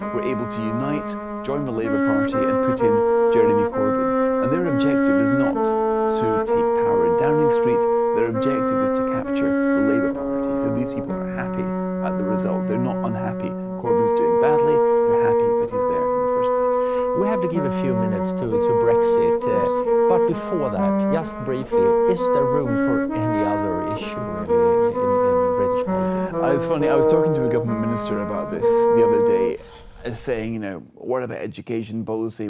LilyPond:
\new Staff \with { instrumentName = "bassoon" } { \time 4/4 \tempo 4 = 65 gis2 cis'8 c'8 ais4 | c'4 cis'4 a4 ais4~ | ais4 c'4 cis'4 cis4 | fis2. ais4~ |
ais4 b2 fis4 | ais4 b8 ais8 gis8 g8 gis8 ais8 | b8 cis'8 dis'4 gis8 ais8 b4 | fis8 e8 dis4 gis4 ais4 | }